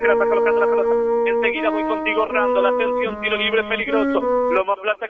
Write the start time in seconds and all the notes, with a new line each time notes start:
0.00 A#3
1.53 D#4
2.28 B3
3.05 G#3
3.86 C#4
4.19 B3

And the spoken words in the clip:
Gran va colocando la pelota, enseguida voy contigo Rando, atención, tiro libre peligroso, Lomo Plata